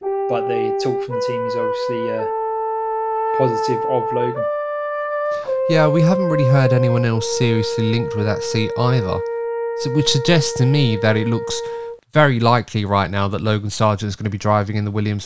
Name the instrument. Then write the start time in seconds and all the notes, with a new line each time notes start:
horn
0.01 G4
1.09 B4
2.18 A4
4.35 D5
5.45 C5
7.12 A#4